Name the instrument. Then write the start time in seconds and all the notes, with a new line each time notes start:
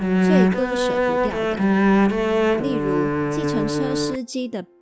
cello
0.00 F#3
0.53 B3
1.31 A3
1.58 G3
2.10 A3
2.59 D3